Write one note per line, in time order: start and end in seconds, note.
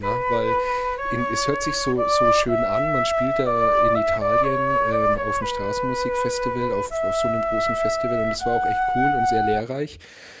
0.01 0.97 B4
0.97 1.95 C#5
1.96 2.45 D5
2.47 3.45 E5
3.45 3.95 D5
3.95 4.19 E5
4.20 4.43 D5
4.43 4.91 C#5
4.91 5.16 D5
5.16 5.41 C#5
5.41 6.89 B4
6.90 8.37 E5
8.38 9.60 F#5